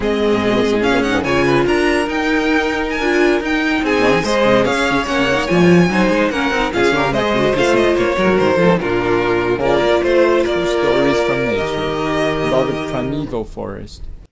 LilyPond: <<
  \new Staff \with { instrumentName = "violin" } { \time 4/4 \tempo 4 = 145 dis''2 f''8 fis''8 gis''4 | ais''4 g''2 gis''4~ | gis''16 g''4 gis''4 dis''4 f''8.~ | f''16 fis''4 gis''2 fis''8.~ |
fis''16 f''4 dis''4 f''8 dis''8 cis''8.~ | cis''16 c''4 ais'2 d''8.~ | d''16 c''4 d''2~ d''8. | dis''1 | }
  \new Staff \with { instrumentName = "violin" } { \time 4/4 gis'2. cis''8 b'8 | ais'1~ | ais'4~ ais'16 gis'4 c''4 cis''8.~ | cis''2~ cis''16 c''4 ais'8.~ |
ais'16 gis'8 ais'8 c''2~ c''8 ais'16~ | ais'8. a'8 f'2 ais'8.~ | ais'16 c''4 ais'2~ ais'8.~ | ais'1 | }
  \new Staff \with { instrumentName = "viola" } { \time 4/4 c'2 cis'8 dis'8 f'4~ | f'4 dis'2~ dis'16 f'8.~ | f'16 dis'2 gis'4.~ gis'16~ | gis'16 cis'8 dis'8 f'4 dis'4 cis'8 dis'16~ |
dis'16 f'8 g'8 gis'8 fis'8 f'4. fis'16~ | fis'8. f'16 dis'16 d'2 f'8.~ | f'1 | g'1 | }
  \new Staff \with { instrumentName = "cello" } { \time 4/4 gis2 cis'4 cis4 | d'4 dis'2~ dis'16 d'8.~ | d'16 dis'4 c'4 gis4 cis'8.~ | cis'16 ais4 f4 fis8 gis8 ais8 c'16~ |
c'16 cis'4 gis4 a4 ais8 fis16~ | fis16 dis8 f8 ais,2 ais8.~ | ais16 a4 ais2~ ais8. | dis1 | }
>>